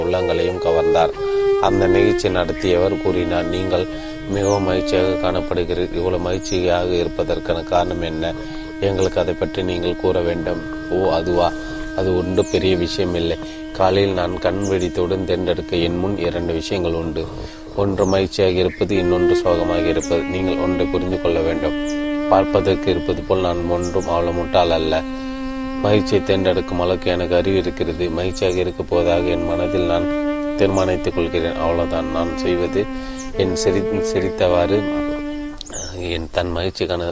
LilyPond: \new Staff \with { instrumentName = "viola" } { \time 4/4 \tempo 4 = 54 ais'8 gis'8 g'8 f'8 dis'2 | d'4 dis'2.~ | dis'1~ | dis'1~ |
dis'4 f'8 dis'8 cis'4 d'4~ | d'4 c'2.~ | c'2 d'2 | c'2 a4 d'4 | }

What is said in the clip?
உள்ளங்களையும் கவர்ந்தார். அந்த நிகழ்ச்சி நடத்தியவர் கூறினார் நீங்கள் மிகவும் மகிழ்ச்சியாக காணப்படுகிறீர். இவ்வளவு மகிழ்ச்சியாக இருப்பதற்கான காரணம் என்ன? எங்களுக்கு அதை பற்றி நீங்கள் கூற வேண்டும். ஓ அதுவா? அது ஒன்று பெரிய விஷயம் இல்லை. காலையில் நான் கண் வெடித்தவுடன் தேர்ந்தெடுக்க என் முன் இரண்டு விஷயங்கள் உண்டு. ஒன்று மகிழ்ச்சியாக இருப்பது இன்னொன்று சோகமாக இருப்பது. நீங்கள் ஒன்றை புரிந்து கொள்ள வேண்டும். பார்ப்பதற்கு இருப்பது போல் நான் ஒன்றும் அவ்வளவு முட்டால் அல்ல. மகிழ்ச்சியை தேர்ந்தெடுக்கும் அளவுக்கு எனக்கு அறிவு இருக்கிறது. மகிழ்ச்சியாக இருக்க போவதாக என் மனதில் நான் தீர்மானித்துக் கொள்கிறேன். அவ்வளவுதான். நான் செய்வது என் சிரி சிரித்தவாறு என் தன் மகிழ்ச்சிக்கான